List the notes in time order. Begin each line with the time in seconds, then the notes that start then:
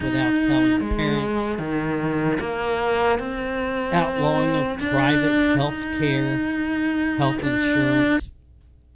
0.00 D#4
0.80 G#3
1.58 D#3
2.40 A#3
3.19 C4
4.79 D4
5.58 D#4
7.42 D4